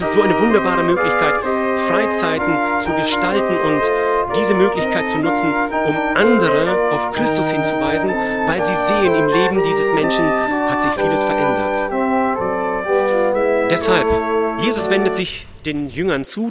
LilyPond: <<
  \new Staff \with { instrumentName = "trumpet" } { \time 4/4 \tempo 4 = 126 dis''2 f''4 dis''4~ | dis''4 f''4 g''8 f''8 dis''4~ | dis''4 d''4 dis''4 f''4 | g''4 f''8 dis''8 d''4 g''4~ |
g''4 a''4 g''4. a''8 | ais''4 a''2 g''4~ | g''4 e''4 d''2 | e''4 cis''2 d''4 | }
  \new Staff \with { instrumentName = "flute" } { \time 4/4 ais'4 c''4 d''4 c''4~ | c''4 ais'2 c''4~ | c''4 ais'4. a'8 ais'4~ | ais'4 c''4 ais'2~ |
ais'4 a'4 d''4 c''4 | ais'4 dis''4 d''4 b'4~ | b'4 g'4 a'4 g'8 f'8 | e'2. fis'4 | }
  \new Staff \with { instrumentName = "trombone" } { \time 4/4 g'2 gis'4 g'4 | gis'4 f'4 dis'8 f'8 g'4 | f'2 dis'4 f'4 | dis'8 d'8 c'4 f'4 dis'4~ |
dis'2 d'4 e'8 fis'8 | g'2 fis'4 d'4~ | d'4 c'2 b4~ | b4 a2. | }
  \new Staff \with { instrumentName = "tuba" } { \time 4/4 dis'4 c'4 b4 c'4~ | c'4 d'4 dis'8 d'8 c'8 ais8 | a4 ais4 c'4 d'4 | dis'4 a4 ais4 dis4 |
dis'8 d'8 c'4 ais4 a4 | g4 c'4 d'4 g4~ | g4 c'4 fis4 g4 | gis4 a2 fis4 | }
>>